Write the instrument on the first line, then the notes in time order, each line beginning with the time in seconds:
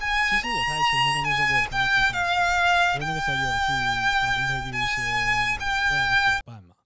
violin
0.00 G#5
0.43 A#5
1.24 G#5
1.71 G5
2.13 F5
3.00 G5
4.71 G#5
5.59 G5